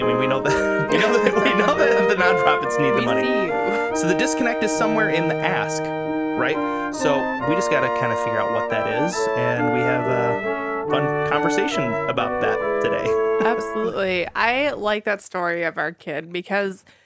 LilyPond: <<
  \new Staff \with { instrumentName = "trumpet" } { \time 4/4 \tempo 4 = 138 gis'4 ais'4 c''4 d''4 | dis''4 f''4 d''4 dis''4 | f''4 g''2.~ | g''1 |
a''4 ais''2. | g''4 a''4 f''4 e''4~ | e''4 d''4 fis''4 e''4 | d''2 cis''2 | }
  \new Staff \with { instrumentName = "horn" } { \time 4/4 dis'2 gis'2 | ais'4 c''4 ais'4 g'4 | ais'1~ | ais'1 |
c''4 d''2.~ | d''4 cis''4 a'4 ais'4 | a'2. ais'4 | b'2 a'2 | }
  \new Staff \with { instrumentName = "trombone" } { \time 4/4 c'4 dis'2 f'4 | ais4 f'2 dis'4 | d'4 dis'2.~ | dis'2. f'4 |
dis'4 f'2. | e'8 d'8 e'4 d'2 | cis'4 fis'4 d'4 e'4 | fis'4 e'2. | }
  \new Staff \with { instrumentName = "tuba" } { \time 4/4 gis4 g4 gis4 g8 f8 | g4 a4 ais4 c'4 | ais4 dis'2 dis4~ | dis2 dis'4 d'4 |
c'4 ais2.~ | ais4 a4 d'4 g4 | a4 d4 d'4 cis'4 | b8 a8 gis4 a2 | }
>>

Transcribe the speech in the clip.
I mean, we know that we know that we know that the nonprofits need we the money. See you. So the disconnect is somewhere in the ask right? So we just got to kind of figure out what that is, and we have a fun conversation about that today. Absolutely. I like that story of our kid because